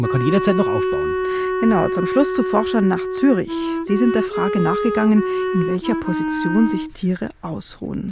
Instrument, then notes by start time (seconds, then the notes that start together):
clarinet
0.00 F#4
3.44 E4
3.85 F#4
4.29 G#4
5.12 F#4
5.81 E4
6.02 D#4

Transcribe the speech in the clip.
Man kann jederzeit noch aufbauen. Genau, zum Schluss zu Forschern nach Zürich. Sie sind der Frage nachgegangen, in welcher Position sich Tiere ausruhen.